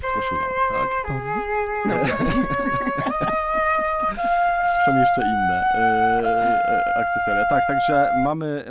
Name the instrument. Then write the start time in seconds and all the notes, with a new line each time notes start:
flute
0.02 C5
1.03 G#4
2.09 C#5
3.09 D#5
4.17 F5
5.17 F#5
6.22 F5